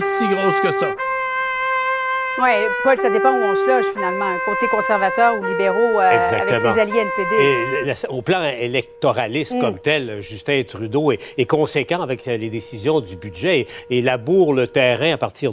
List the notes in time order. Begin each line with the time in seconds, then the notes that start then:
0.00 G4
0.98 C5
2.46 B4
2.97 G4
3.96 C5
5.41 A#4
6.89 C5
7.87 A#4